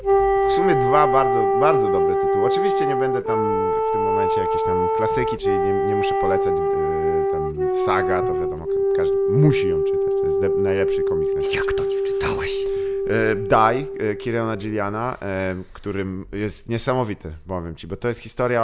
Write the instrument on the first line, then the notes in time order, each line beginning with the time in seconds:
saxophone
0.00 G4
3.23 A4
5.38 G4
7.52 F#4
8.59 G4